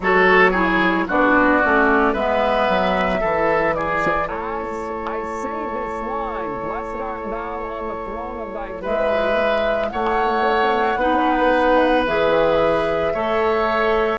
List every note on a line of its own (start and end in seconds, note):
0.00 1.07 F#3
0.00 0.54 F#4
0.00 0.51 A4
0.00 1.08 C#5
0.51 1.07 E4
0.51 1.04 G#4
1.07 1.63 B3
1.07 1.62 D4
1.07 2.12 F#4
1.07 2.14 D5
1.62 2.14 A3
1.62 2.16 C#4
2.12 2.67 G#3
2.12 3.22 B3
2.12 3.20 B4
2.12 3.74 E5
2.69 3.22 F#3
3.20 4.29 E3
3.20 10.98 E4
3.20 3.73 A4
3.74 4.28 G#4
3.74 4.27 D5
4.28 8.84 A3
4.28 8.81 A4
4.28 8.83 C#5
8.81 9.92 G#3
8.81 9.88 B4
8.81 9.89 E5
9.89 10.96 A3
9.89 10.99 C#5
9.89 12.03 F#5
10.96 12.03 B3
10.96 12.06 D#4
10.96 13.13 B4
12.06 13.13 E3
12.06 13.14 G#4
12.06 14.17 E5
13.13 14.17 A3
13.13 14.17 A4
13.13 14.17 C#5